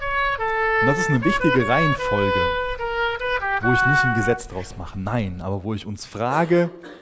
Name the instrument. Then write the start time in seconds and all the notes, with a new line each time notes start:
oboe
0.00 C#5
0.38 A4
1.21 C#5
1.40 B4
1.58 C#5
1.98 B4
2.79 A#4
3.20 B4
3.40 G4
3.62 F#4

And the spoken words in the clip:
Und das ist eine wichtige Reihenfolge, wo ich nicht ein Gesetz draus mache, nein, aber wo ich uns frage,